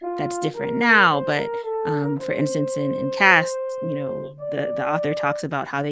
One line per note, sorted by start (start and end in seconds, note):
0.01 0.53 F4
0.53 1.08 A#4
1.11 1.36 C5
1.36 1.63 A#4
1.63 2.03 A4
2.03 2.17 A#4
2.19 4.37 C5
4.38 5.47 D5